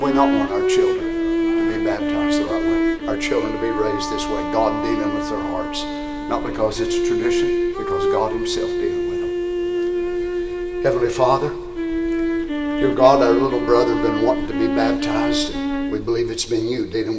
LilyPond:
\new Staff \with { instrumentName = "viola" } { \time 4/4 \tempo 4 = 120 cis'4 fis'4 e'2 | d'4 e'4 d'2~ | d'1~ | d'4. f'2 g'8~ |
g'8 f'2.~ f'8~ | f'2.~ f'8 e'8~ | e'4 d'4 cis'4 d'4~ | d'4 cis'4 d'4 cis'4 | }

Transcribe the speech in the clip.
we not want our children to be baptized the right way? Our children to be raised this way, God dealing with their hearts. Not because it's a tradition, because God Himself dealing with them. Heavenly Father, dear God, our little brother been wanting to be baptized, and we believe it's been you dealing